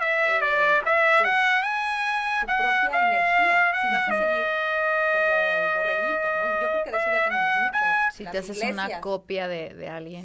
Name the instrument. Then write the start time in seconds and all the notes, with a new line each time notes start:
trumpet
0.00 E5
0.41 D5
0.85 E5
1.24 F#5
1.62 G#5
2.47 F#5
2.92 F5
3.73 F#5
4.10 D#5
6.92 E5
7.30 F#5
7.72 G#5